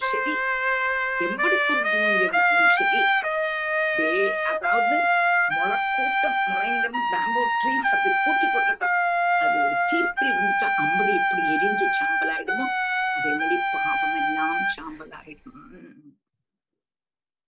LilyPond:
\new Staff \with { instrumentName = "trumpet" } { \time 4/4 \tempo 4 = 130 c''2. d''4 | dis''4 f''4 g''4 dis''4~ | dis''2 f''2 | g''2. ais''4~ |
ais''4 g''2 f''4~ | f''2 g''2~ | g''2. fis''4~ | fis''4 g''2. | }